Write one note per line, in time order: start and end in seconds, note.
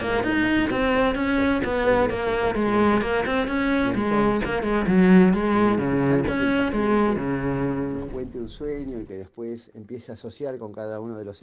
0.00 0.23 A#3
0.23 0.69 D#4
0.70 1.15 C4
1.15 1.61 C#4
1.64 2.09 B3
2.09 2.55 A#3
2.55 3.01 G#3
3.01 3.24 A#3
3.25 3.47 C4
3.47 3.93 C#4
3.94 4.41 G#3
4.44 4.62 A#3
4.62 4.85 G#3
4.87 5.33 F#3
5.33 5.78 G#3
5.78 6.24 C#3
6.27 6.72 C#4
6.72 7.16 G#3
7.16 8.08 C#3